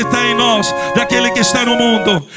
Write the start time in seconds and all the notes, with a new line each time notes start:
0.00 C#3 F4 G#4 C#5
0.52 C#4 C#5 G#5
1.09 F#3 F#4 A#5
1.37 F4 G#5
1.63 B3 D#4 D#5 F#5
1.88 A#3 C#5